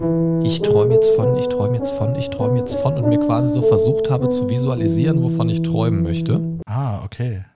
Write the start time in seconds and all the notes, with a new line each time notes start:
0.00 E3
0.61 G#3
0.89 A3
1.20 B3
1.79 C#4
2.38 B3
2.70 C#4
3.02 D4
3.60 A3
4.20 B3
4.76 E3